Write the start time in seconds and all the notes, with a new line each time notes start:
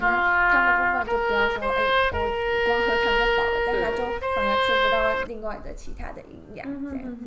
0.00 F4
1.06 A#4
1.61 C5
2.12 A#4
4.21 C5